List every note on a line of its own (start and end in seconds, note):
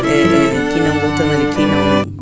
0.00 0.50 C#4
0.00 0.51 E4
0.00 1.53 A4
0.00 0.53 E5
0.52 1.02 D4
0.52 2.03 D4
0.52 1.55 F#5
1.02 1.52 D3
1.54 2.04 G3
1.54 2.04 B4
1.54 2.04 D5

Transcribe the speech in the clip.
é, é, quem não, voltando ali, quem não